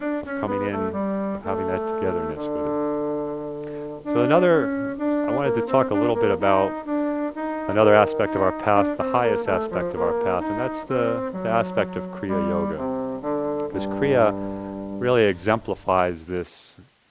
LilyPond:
\new Staff \with { instrumentName = "bassoon" } { \time 4/4 \tempo 4 = 127 d'8 cis'8 b8 a8 g4 a4~ | a4 d2.~ | d8 d'4 cis'4 d'4 ais8 | c'8 d'8 ais8 dis'4 d'4 dis'8~ |
dis'8 dis4 dis'4 d'8 c'8 ais8 | a8 f8 ais4 dis'4 c'4 | fis2 g4 c4 | d4 g,2. | }